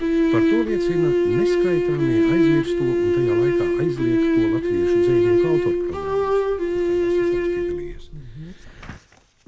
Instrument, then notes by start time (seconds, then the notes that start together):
viola
0.00 E4
0.67 F4
1.98 E4
2.64 F4
3.97 E4
4.62 F4
5.93 G4
6.58 F4